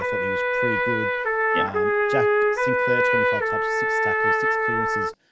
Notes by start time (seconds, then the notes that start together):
0.00 B4
1.25 A4
1.74 G#4
2.56 B4
3.41 A4